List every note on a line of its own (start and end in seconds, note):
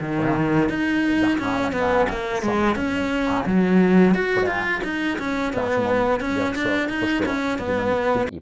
0.00 0.69 D#3
0.69 1.38 D#4
1.38 1.72 C#4
1.72 2.06 B3
2.09 2.42 A#3
2.42 2.75 G#3
2.75 3.44 C#4
3.45 4.14 F#3
4.14 4.46 F#4
4.46 4.81 F4
4.83 5.18 D#4
5.18 5.52 C#4
5.52 6.20 B3
6.20 6.54 C#4
6.55 6.89 D4
6.89 7.23 D#4
7.25 7.58 C#4
7.58 8.27 B3